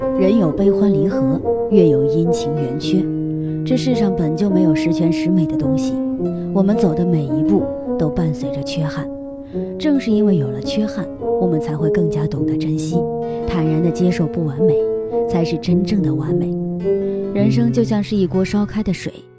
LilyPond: \new Staff \with { instrumentName = "tuba" } { \time 4/4 \tempo 4 = 107 c'4 g4 c'8 ais8 a4 | ais4 dis2 ais4 | dis'2 c'4 f4 | ais4 dis'8 cis'8 b4 cis'4~ |
cis'4 fis4 gis4 cis'4 | ais4 gis4 dis4 ais4~ | ais2 a4 ais4 | f8 dis8 f4 g4 c4 | }